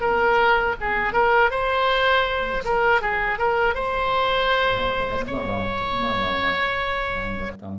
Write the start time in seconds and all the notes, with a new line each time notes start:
0.00 A#4
0.80 G#4
1.12 A#4
1.50 C5
2.64 A#4
3.01 G#4
3.38 A#4
3.74 C5
5.26 C#5